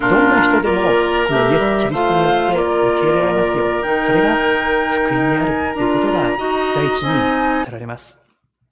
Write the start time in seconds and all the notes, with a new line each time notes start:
0.00 A#2 D4 F4 A#4
0.62 A#3 F4 A#4 D5
1.28 A3 G4 E5
1.58 G3
1.90 A3 F4 C5 F5
2.53 A#3 A#4 D5
3.18 A#2
3.82 D#3 D#4 G5
5.13 D#4
5.43 G#5
5.72 D4 A#5
5.78 F4
6.37 D#4 F#4 D#5
7.01 C4 D#4 G#5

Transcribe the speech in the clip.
どんな人でもこのイエス・キリストによって受け入れられますよ。それが福音であるということが第一に語られます。